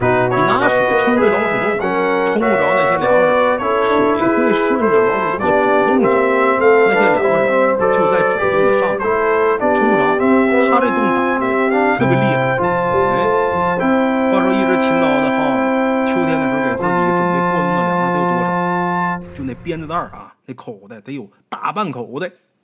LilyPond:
<<
  \new Staff \with { instrumentName = "trumpet" } { \time 4/4 \tempo 4 = 100 b'8 cis''8 dis''4 e''4 fis''4 | e''4 d''4 cis''4 b'4 | c''4 d''4 e''4 f''4 | e''4 d''2 c''4 |
d''4 e''4 gis''4 e''8 f''8 | g''4 a''2 g''4~ | g''1 | a''1 | }
  \new Staff \with { instrumentName = "horn" } { \time 4/4 fis'4 b'2 ais'4 | cis''4 b'4 a'4 gis'4 | a'4 g'2 a'8 b'8 | c''2 b'4 a'4 |
g'2 f'4 g'4 | c''1~ | c''1~ | c''1 | }
  \new Staff \with { instrumentName = "trombone" } { \time 4/4 dis'8 e'8 fis'4 gis'4 cis'4 | fis'2 e'2~ | e'4 d'4 c'4. d'8 | e'8 c'8 a'4 g'4 e'4 |
d'4 c'8 b16 c'4.~ c'16 d'8 | e'4 f'2 e'4~ | e'1 | f'1 | }
  \new Staff \with { instrumentName = "tuba" } { \time 4/4 b,4 b8 ais8 gis4 fis4 | ais4 b4 cis'8 d'8 e'4 | a4 b4 ais4 a4 | g4 fis4 g4 a4 |
b4 c'2. | c4 f8 g8 a8 f8 c'4~ | c'1 | f1 | }
>>